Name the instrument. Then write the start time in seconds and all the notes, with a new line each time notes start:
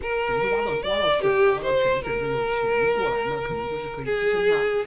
violin
0.02 A#4
0.82 D5
1.21 G4
1.62 C5
2.02 A#4
4.04 G#4